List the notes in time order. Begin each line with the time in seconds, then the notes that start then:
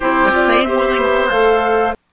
0.00 C4 E4 G4 C5
0.30 F4 D5
0.63 G4 C5 E5
0.96 B3
1.29 A3 A4 F5